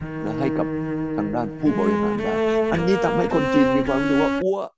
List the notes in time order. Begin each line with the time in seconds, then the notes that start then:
0.01 D#3
1.65 G#3
2.19 A3
2.77 A#3
3.30 C4
3.87 C#4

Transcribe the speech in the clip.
นะให้กับทางด้านผู้บริหารได้อันนี้ทำให้คนจีนมีความรู้สึกว่าอ้ว